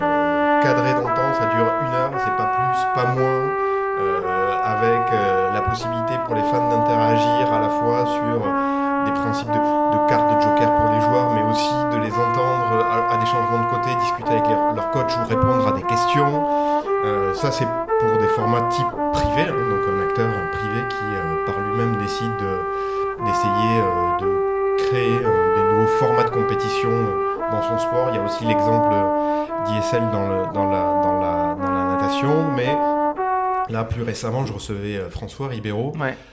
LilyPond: \new Staff \with { instrumentName = "trombone" } { \time 4/4 \tempo 4 = 57 d'4 e'4 fis'4 g'4 | fis'4. e'8 d'2 | cis'4 d'2~ d'8 f'8~ | f'4. d'8 e'8 c'8 f'8 d'8 |
g'8 e'8 a'8 f'8 d'8 g'4.~ | g'2 f'4 g'4 | a'4 g'4 e'4 d'4 | e'4 d'4 cis'4 d'8 fis'8 | }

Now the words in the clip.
cadrés dans le temps. Ça dure une heure, c'est pas plus, pas moins. Euh, avec euh, la possibilité pour les fans d'interagir à la fois sur des principes de, de, cartes de joker pour les joueurs, mais aussi de les entendre à, des changements de côté, discuter avec leur coach ou répondre à des questions. Euh, ça, c'est pour des formats type privé, hein, donc un acteur privé qui, euh, par lui-même, décide d'essayer de, créer des nouveaux formats de compétition dans son sport. Il y a aussi l'exemple d'ISL dans, dans, la, dans, la, dans la natation, mais Là, plus récemment, je recevais euh, François Ribeiro, Ouais,